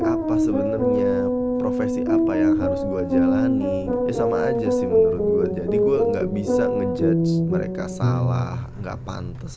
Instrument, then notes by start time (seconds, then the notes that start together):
tuba
0.00 E4
0.21 D#4
0.52 C#4
0.78 B3
2.07 E4
2.30 D#4
2.60 C#4
3.09 C4
3.60 C#4
3.87 B3
4.14 A#3
4.64 B3
4.89 A3
5.17 G#3
5.40 F#3
5.67 G#3
5.95 A#3
6.19 F#3
6.47 B3
6.98 E3
7.49 F#3
8.00 B2